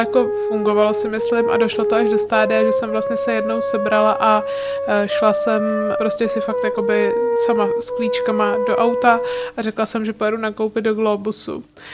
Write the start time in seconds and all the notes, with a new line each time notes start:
0.00 G#4
1.16 A#4
1.71 G#4
2.31 C5
2.85 C#5
5.08 D5
6.21 C#5
6.49 B4
6.74 A#4
7.86 B4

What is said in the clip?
jako fungovalo si myslím a došlo to až do stádia, že jsem vlastně se jednou sebrala a eh, šla jsem prostě si fakt jakoby sama s klíčkama do auta a řekla jsem, že pojedu nakoupit do Globusu.